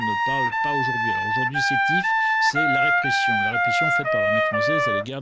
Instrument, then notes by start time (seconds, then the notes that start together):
trumpet
0.00 A#5
0.51 A5
1.53 G5
2.02 A5
2.54 F5
3.03 G5
3.53 F5
4.04 D#5
4.52 D5